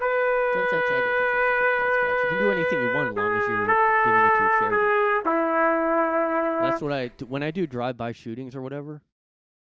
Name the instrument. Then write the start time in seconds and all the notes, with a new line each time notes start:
trumpet
0.00 B4
3.16 G#4
3.67 A4
4.70 G#4
5.25 E4